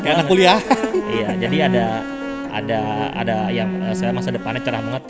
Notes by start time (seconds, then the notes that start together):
0.00 C#4
0.33 B3
0.63 A3
0.93 G#3
1.26 F#3
1.89 C#4
2.49 C#3
3.13 F#3
4.38 C#4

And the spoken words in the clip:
Kayak anak kuliah. iya, jadi ada ada ada yang eh, saya masa depannya cerah banget.